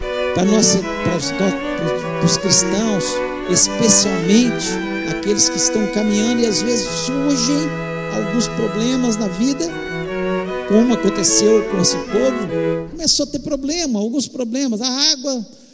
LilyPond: <<
  \new Staff \with { instrumentName = "violin" } { \time 4/4 \tempo 4 = 149 d''4 cis''8 d''8 e''4 fis''4 | d''4 cis''2 b'4~ | b'8 cis''8 d''4 e''8 fis''8 g''4~ | g''4 fis''2.~ |
fis''4 e''2.~ | e''1 | fis''4 cis''4 dis''4 e''4 | cis''4 b'4 e''4 b'4 | }
  \new Staff \with { instrumentName = "violin" } { \time 4/4 b'4 a'4 b'4 cis''4~ | cis''8 b'4. ais'4 fis'4~ | fis'4 b'4 a'4 g'8 a'8 | b'1~ |
b'1~ | b'1~ | b'4 ais'4 b'2 | a'8 gis'8 fis'4 gis'8 fis'8 gis'4 | }
  \new Staff \with { instrumentName = "viola" } { \time 4/4 fis'2 e'8 dis'8 cis'4 | d'8 fis'8 g'4 fis'8 e'8 d'4~ | d'2 cis'8 dis'8 e'4~ | e'2. dis'4~ |
dis'4 gis'2.~ | gis'1 | fis'2. e'4~ | e'4 d'8 cis'8 b4 e'4 | }
  \new Staff \with { instrumentName = "cello" } { \time 4/4 b4 fis4 gis4 ais4 | b4 e4 fis4 b4~ | b8 a8 g4. fis8 e8 fis8 | g8 a8 b2 b,4~ |
b,4 e2.~ | e1 | dis8 e8 fis4 b8 a8 gis4 | a2 gis4 e4 | }
>>